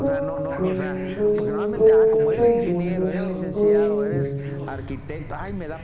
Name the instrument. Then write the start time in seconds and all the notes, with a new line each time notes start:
tuba
0.00 C#4
0.58 F#3
1.16 G#3
1.77 A3
2.37 A#3
2.65 F3
2.95 F#3
3.54 G#3
4.11 C#3